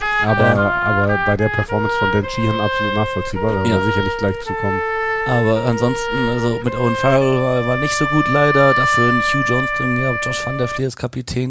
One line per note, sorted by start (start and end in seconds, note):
0.00 0.27 G#4
0.27 0.55 G4
0.55 1.07 F4
1.07 1.35 G4
1.38 1.66 G#4
1.68 2.22 A#4
2.22 3.33 C5
3.34 4.45 A#4
4.45 5.54 A4
5.54 6.65 A#4
6.66 7.20 C5
7.20 10.81 D5